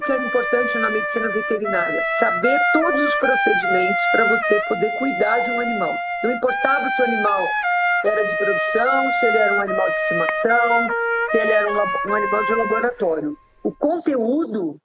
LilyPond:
\new Staff \with { instrumentName = "trumpet" } { \time 4/4 \tempo 4 = 149 d''1 | e''2 f''4 d''4 | g''4 f''2 dis''8 f''8~ | f''1 |
g''2 gis''4 f''4 | dis''2 f''2 | dis''2 f''4 ais'4 | dis''4 cis''4 c''2 | }